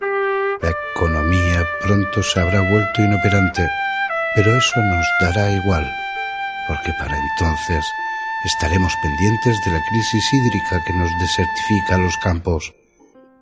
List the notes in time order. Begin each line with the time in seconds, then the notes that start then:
0.01 G4
0.61 D5
2.35 E5
2.93 F5
3.55 G5
4.09 E5
4.71 F5
5.28 G5
7.06 A5